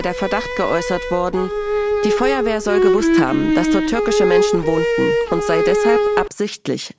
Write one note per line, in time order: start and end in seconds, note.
0.00 1.31 B4
1.33 2.65 G#4
2.66 2.99 F#4
3.00 3.26 E4
3.26 3.92 D#4
3.93 4.59 G#4
4.62 5.27 A#4
5.27 6.25 G#4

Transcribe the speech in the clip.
der Verdacht geäußert worden, die Feuerwehr soll gewusst haben, dass dort türkische Menschen wohnten und sei deshalb absichtlich